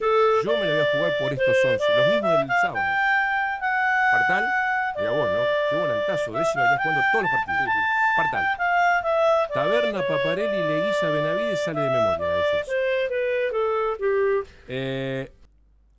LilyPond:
\new Staff \with { instrumentName = "clarinet" } { \time 4/4 \tempo 4 = 133 a'4 d''2 c''4 | d''4 e''8 f''8 g''2 | fis''2. d''4~ | d''2 e''8 f''8 g''4 |
a''8 g''8 a''4. g''8 f''4 | e''4 d''4 cis''4 d''4~ | d''2 e''4 d''4 | c''4 b'4 a'4 g'4 | }